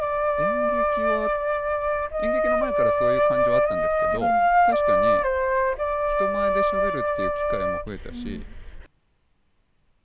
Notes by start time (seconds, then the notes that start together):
0.00 D5
2.11 D#5
2.61 D5
3.65 D#5
4.20 F5
4.72 D5
5.23 C5
5.77 D5